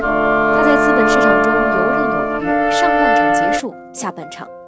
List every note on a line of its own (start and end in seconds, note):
0.00 2.42 D3
0.00 2.40 A3
0.00 2.40 F4
0.00 2.42 D5
2.40 3.60 D4
2.40 3.60 A4
2.40 3.60 F5